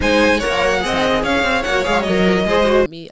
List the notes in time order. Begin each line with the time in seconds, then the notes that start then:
0.00 G#3 D#4 C5 G#5
0.37 A#4 C#5 F#5
0.45 A#3
0.80 C4 G#4 D#5
1.22 C#4 C#5 F5
1.43 C4
1.63 A#3 F#5
1.69 F#4
1.84 G#3 G#4 F5
2.02 D#5
2.08 F#3 A#4
2.44 G#3 G#4 C5
2.66 F#4